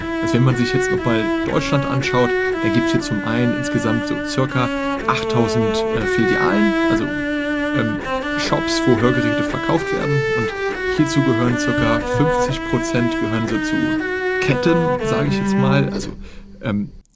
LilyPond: \new Staff \with { instrumentName = "cello" } { \time 4/4 \tempo 4 = 120 e'4 fis'4 e'4 cis'4 | fis'4 e'4 d'2~ | d'4 cis'4 a2 | fis'4 e'4 d'2 |
c'8 d'8 e'4 d'4 e'8 g'8 | a'4 g'8 fis'8 e'4 d'4 | b4 e'2 dis'4 | fis'4 b4 a8 g4. | }